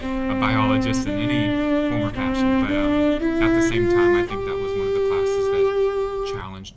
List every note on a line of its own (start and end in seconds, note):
0.00 1.06 C4
1.06 2.13 D4
2.14 2.67 C4
2.67 3.20 D4
3.20 3.73 E4
3.73 4.26 F4
4.29 6.41 G4